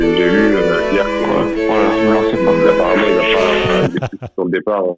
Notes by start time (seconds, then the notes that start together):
0.00 D4 F#4 A4 D5
0.25 C#4
0.52 B3 B4
0.74 A3
0.99 G#3 E4
1.55 A3 A4 C#5
2.32 G#3 B4
2.84 A3 A4 C#5
3.36 G#3 F#4 D#5
3.63 F#3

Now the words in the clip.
J'ai lu euh, hier que. Voilà, voilà ne me lancez pas. Apparemment, il va pas. il est sur le départ.